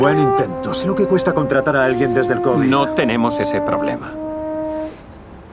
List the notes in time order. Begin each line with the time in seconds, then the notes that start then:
0.00 G4
0.43 C4
1.78 F4
2.69 D#4
3.12 D4
4.04 D#4